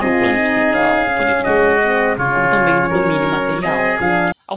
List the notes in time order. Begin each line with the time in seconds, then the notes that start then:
0.00 C4 F4 G#4 D#5
0.35 D#4
0.71 C#4 F5
1.08 C#4
1.43 G#3 F#4 D#5
1.82 C4
2.16 C#3 C#4 F4 C#5
2.89 F#3 A#4
3.61 C4 G#4 D#5
3.99 F3 D4 F5